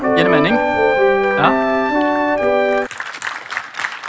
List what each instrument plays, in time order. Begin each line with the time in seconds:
0.00 tuba C4, trombone F#4, horn A4, trumpet D5
0.25 trombone E4
0.47 tuba B3, trombone D4, horn D5, trumpet G5
0.73 tuba A3, horn C5
0.96 tuba G3, trombone G4
1.20 horn B4
1.43 tuba C4, horn E5, trumpet A5
1.89 tuba D4, trombone F#4, horn D5
2.37 tuba B3, trombone G4, trumpet G5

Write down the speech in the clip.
Gir det mening? Ja?